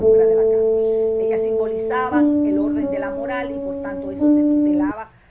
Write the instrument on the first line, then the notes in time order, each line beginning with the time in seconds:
tuba
0.00 A3
2.11 D4
2.79 C#4
4.19 D4